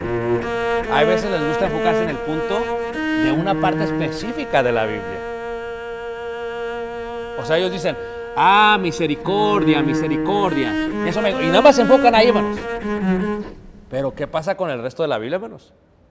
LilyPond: \new Staff \with { instrumentName = "cello" } { \time 4/4 \tempo 4 = 143 ais,4 ais4 a4 ais4 | a4 ais2 dis'4 | dis2 ais2~ | ais1~ |
ais1~ | ais2 dis2~ | dis4 dis'4 gis8 ais8 c'4 | cis'4 gis4 ais8 gis8 fis8 gis8 | }